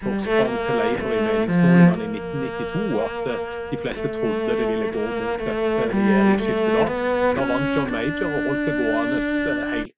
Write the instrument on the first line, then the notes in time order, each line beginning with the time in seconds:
cello
0.02 G3
0.25 A3
0.46 A#3
1.00 A3
1.47 F3
1.94 A#3
3.95 A3
4.93 A#3
5.39 A3
5.92 G3
6.38 A3
6.87 B3
7.38 C#4
7.88 D4